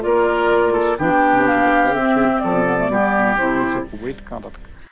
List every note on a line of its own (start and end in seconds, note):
0.00 0.98 A#3
0.00 0.96 F4
0.00 0.72 A#4
0.00 0.98 D5
0.72 0.96 A4
0.98 1.94 B3
0.98 1.93 D4
0.98 2.42 G4
0.98 1.46 G5
1.47 1.94 F5
1.93 2.65 C4
1.93 2.42 C4
1.93 2.39 E5
2.39 2.89 F3
2.39 2.91 A4
2.39 3.35 D5
2.65 2.77 B3
2.77 2.89 A3
2.89 3.37 G3
2.89 3.37 B3
2.89 3.88 G4
3.37 3.86 C3
3.37 3.85 E4
3.37 3.85 C5